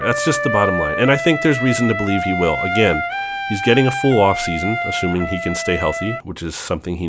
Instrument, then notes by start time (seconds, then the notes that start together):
trumpet
0.00 D5
1.03 E5
2.06 F5
3.09 G5
4.11 F5
5.19 E5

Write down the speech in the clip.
That's just the bottom line, and I think there's reason to believe he will. Again, he's getting a full off season, assuming he can stay healthy, which is something he